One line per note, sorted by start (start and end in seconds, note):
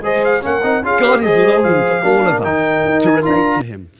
0.00 0.40 G#3
0.00 0.41 G#4
0.00 0.43 C5
0.00 0.24 D#5
0.24 0.44 F5
0.41 0.62 A#3
0.41 0.61 C#4
0.41 0.85 F#5
0.47 0.85 A#4
0.62 0.82 C4
0.62 0.82 D#4
0.82 1.22 C#4
0.82 1.02 F4
0.82 1.02 G#4
0.82 1.21 F5
1.02 1.22 G4
1.02 1.22 A#4
1.21 1.63 G#3
1.21 2.02 G#4
1.21 2.05 C5
1.21 1.61 D#5
1.63 2.03 F3
1.63 2.43 F5
2.02 2.42 A#3
2.02 2.42 D4
2.02 3.61 A#4
2.42 2.82 D#3
2.42 3.21 D#4
2.42 3.03 G5
2.84 3.24 D#4
3.04 3.24 G#5
3.21 3.61 D4
3.21 3.61 F4
3.21 3.61 A#5